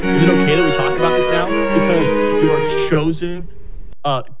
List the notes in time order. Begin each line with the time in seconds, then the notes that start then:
0.00 F#3 C#4 A#4 F#5
0.47 A#3 F#4 C#5
0.96 B3 B4 D#5
1.22 A#3
1.45 G#3 E4 A#4 C#5
1.68 G3 D#4
1.94 G#3 B4
2.17 G#4
2.41 D#3 A#4
2.69 G4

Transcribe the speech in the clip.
Is it okay that we talk about this now? Because your chosen uh,